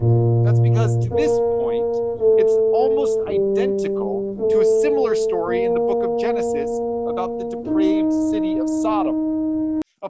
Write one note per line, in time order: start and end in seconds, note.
0.00 1.09 A#2
1.11 2.18 A#3
2.18 3.27 A3
3.28 4.37 G3
4.38 5.45 A3
5.45 7.64 A#3
7.66 9.82 D#4